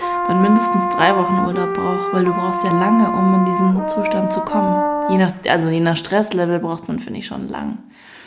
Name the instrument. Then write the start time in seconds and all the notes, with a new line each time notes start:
trombone
0.00 F4
1.50 G4
2.24 F4
3.77 D#4
4.48 D4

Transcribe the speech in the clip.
man mindestens drei Wochen Urlaub braucht, weil du brauchst ja lange, um in diesen Zustand zu kommen. Je nach, also je nach Stresslevel braucht man, finde ich, schon lang.